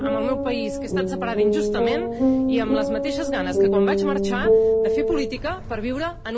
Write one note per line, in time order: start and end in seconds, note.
0.00 0.88 C#4
0.91 1.33 F#3
1.33 1.77 G#3
1.77 2.19 A#3
2.19 2.63 C4
2.69 3.53 C#4
3.53 4.42 G3
4.42 5.31 A3